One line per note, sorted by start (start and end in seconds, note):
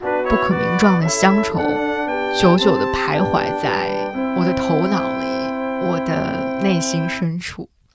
0.00 1.00 B3
0.00 0.24 D4
0.00 0.52 F#4
0.00 0.25 B4
0.24 0.50 E4
0.24 0.50 C#5
0.50 1.02 F#4
0.50 1.04 B4
0.50 1.01 D5
1.00 1.52 C#4
1.00 2.08 A4
1.00 1.53 E5
1.07 1.54 E4
1.54 2.57 D4
1.54 2.06 D4
1.54 2.07 F#5
2.06 2.57 B3
2.06 3.63 G4
2.06 2.57 G5
2.57 3.10 C4
2.57 3.11 C4
2.57 3.09 A5
3.10 3.62 B3
3.10 4.13 D4
3.10 7.23 G5
3.62 4.13 G3
3.62 4.14 B4
4.13 7.23 C4
4.13 7.23 E4
4.13 7.23 C5